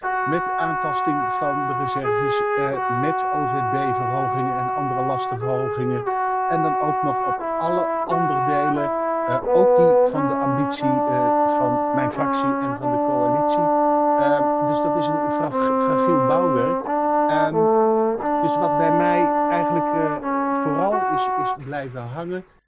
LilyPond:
\new Staff \with { instrumentName = "trombone" } { \time 4/4 \tempo 4 = 89 fis'2. gis'4 | fis'1 | gis'4 fis'2 e'4 | fis'4 e'4 b4 cis'4 |
d'2 cis'4 d'4~ | d'2. c'4~ | c'4 d'4 a4 d'4~ | d'2 cis'4 fis'4 | }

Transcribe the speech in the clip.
met aantasting van de reserves, eh, met OZB-verhogingen en andere lastenverhogingen. En dan ook nog op alle andere delen, uh, ook die van de ambitie uh, van mijn fractie en van de coalitie. dus dat is een frag fragiel bouwwerk. Um, dus wat bij mij eigenlijk vooral is, is blijven hangen.